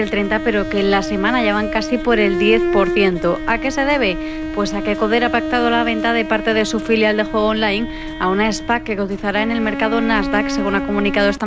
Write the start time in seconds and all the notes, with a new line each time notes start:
0.00 D#4
2.09 F4
3.13 D#4
9.33 C#4